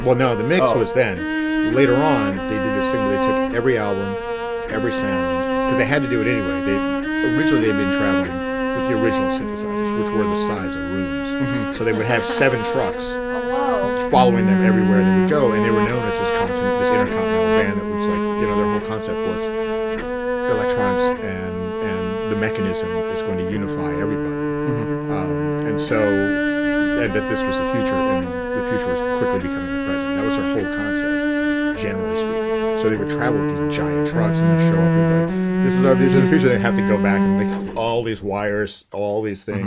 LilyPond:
\new Staff \with { instrumentName = "cello" } { \time 4/4 \tempo 4 = 51 ais4 dis'8 cis'8 c'4 ais4 | c'4 cis'4 dis'8 cis'8 c'4 | gis4 cis'4 ais4 b4 | fis4 gis8 ais8 b8 a8 gis4 |
a4 b4 a2 | d2 d'4 c'4 | b4 cis'4 d'4 a4 | d4 e4 fis4 g4 | }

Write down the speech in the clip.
Well, no, the mix Oh. was then. Later on, they did this thing where they took every album, every sound, because they had to do it anyway. They originally they'd been traveling with the original synthesizers, which were the size of rooms. Mm-hmm. So they would have seven trucks Oh, whoa. following them everywhere they would go, and they were known as this continent, this intercontinental band that was like, you know, their whole concept was electronics and and the mechanism is going to unify everybody, um, and so and that this was the future, and the future was quickly becoming the present. That was their whole concept. Generally speaking, so they would travel with these giant trucks and then show up and be like, "This is our vision of the future." They have to go back and like all these wires, all these mm-hmm.